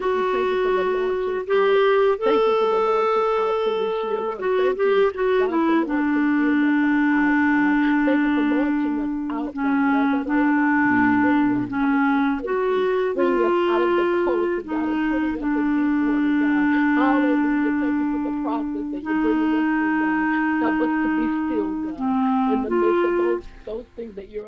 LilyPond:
\new Staff \with { instrumentName = "clarinet" } { \time 4/4 \tempo 4 = 82 fis'2 g'4 a'4~ | a'2 fis'8 g'8 fis'8 e'8 | d'1~ | d'4 cis'4 d'2 |
cis'4 fis'4 f'2 | dis'4 d'2.~ | d'2 dis'2~ | dis'2 c'4 f'4 | }